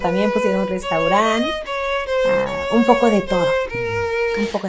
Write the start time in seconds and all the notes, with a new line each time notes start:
0.00 B4
0.81 C#5
1.22 D#5
1.66 C#5
2.06 C5
2.46 C#5
3.26 C5
3.69 A#4